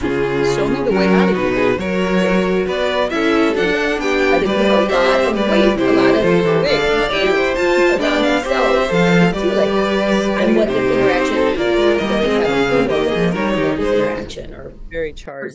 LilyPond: <<
  \new Staff \with { instrumentName = "violin" } { \time 4/4 \tempo 4 = 135 gis'2 ais'4 b'4 | cis''2 d''4 e''4 | fis''4 g''4 d''4 e''4 | d''4 c''2 f''4 |
g''4 a''4 g''8 f''8 e''4 | f''4 d''2. | c''2 d''4 dis''4 | f''4 dis''4 cis''4 c''4 | }
  \new Staff \with { instrumentName = "violin" } { \time 4/4 f'2 fis'4. gis'8 | ais'2 b'4 a'4~ | a'4 g'4 b'4 c''4 | b'4 g'4 a'4 d''4~ |
d''8 c''4. d''4 c''4~ | c''4 b'2. | g'4. a'8 ais'4. gis'8~ | gis'4 g'8 gis'8 ais'8 g'8 gis'4 | }
  \new Staff \with { instrumentName = "viola" } { \time 4/4 cis'2. dis'4 | fis'2. e'4 | d'2 g'2~ | g'8 f'8 e'4 f'8 g'8 a'4 |
g'4 f'4 d'4 g'4 | a'4 g'2~ g'8 f'8 | dis'2 f'4 ais8 c'8 | cis'8 c'8 ais4 dis'2 | }
  \new Staff \with { instrumentName = "cello" } { \time 4/4 cis2 fis4 b,4 | fis2 b4 cis'4 | d'4 b4 g4 c'4 | g4 c4 f8 e8 d8 d'8 |
e'4 f'4 b4 c'4 | f4 g2. | c4 c'4 ais8 gis8 g8 gis8 | cis4 dis8 f8 g8 dis8 gis4 | }
>>